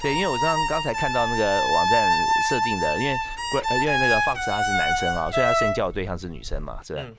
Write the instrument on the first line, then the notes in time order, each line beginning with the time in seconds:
violin
0.00 A#5
0.93 A5
3.37 A#5
3.63 A5
3.86 G#5
4.34 F#5
5.32 E5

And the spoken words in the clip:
对，因为我刚刚才看到那个网站设定的，因为 呃，因为那个 Fox 他是男生啊，所以他性交的对象是女生嘛，是吧？